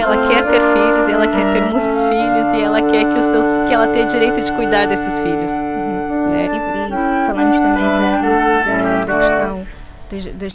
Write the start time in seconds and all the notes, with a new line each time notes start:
0.00 A3 C4 F4 C5
0.43 A#3 D4 D5
1.08 A3 E5
1.31 G3 A#4
1.72 A3 C#4 A4
1.94 F5
2.16 D3 D4
2.61 F#5
6.08 D4
6.45 A5
6.88 C#4 E4 G5
7.33 D4 F#5
7.74 G3 B4 E5
8.00 F#5
8.11 G5
8.21 A3 A4 F#5
8.63 A2 C#4 E5
8.83 G4
9.07 D3 A3 F#4 D5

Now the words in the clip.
ela quer ter filhos, e ela quer ter muitos filhos e ela quer que, os seus, que ela tenha direito de cuidar desses filhos. Uhum. Né? E, e falamos também da, da, da questão das, das,